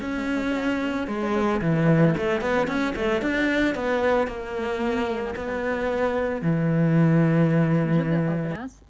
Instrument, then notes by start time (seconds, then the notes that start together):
cello
0.00 C#4
1.07 G#3
1.61 E3
2.17 A3
2.41 B3
2.67 C#4
2.95 A3
3.21 D4
3.75 B3
4.27 A#3
5.35 B3
6.41 E3